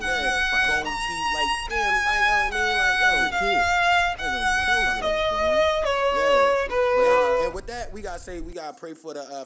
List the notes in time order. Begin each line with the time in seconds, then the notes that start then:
0.00 F#5
0.84 A#5
1.70 G#5
2.51 F#5
3.31 F5
4.18 F#5
5.01 D#5
5.84 C#5
6.70 B4